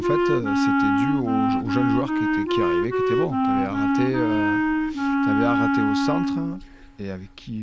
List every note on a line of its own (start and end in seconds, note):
0.00 0.41 F4
0.41 1.22 C#4
1.22 1.63 C4
1.63 2.04 C#4
2.04 2.45 D#4
2.45 2.86 F4
2.87 3.27 F#4
3.27 3.68 C4
3.69 4.10 C#4
4.10 4.92 D#4
4.92 6.57 C#4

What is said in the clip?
fait c'était dû aux, aux jeunes joueurs qui étaient qui arrivaient, qui étaient bons. T'avais raté, euh, t'avais raté au centre et avec qui